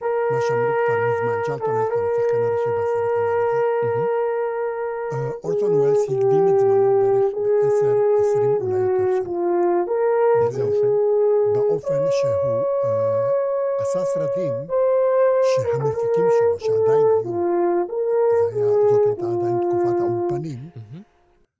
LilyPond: \new Staff \with { instrumentName = "horn" } { \time 4/4 \tempo 4 = 94 ais'2~ ais'8 a'8 ais'4~ | ais'1~ | ais'8 gis'4 g'2 gis'8~ | gis'4. fis'4 f'4 ais'8~ |
ais'8 gis'2 cis''4.~ | cis''2. c''4~ | c''8 ais'16 a'16 ais'4 a'4 f'4 | ais'4 gis'4 f'2 | }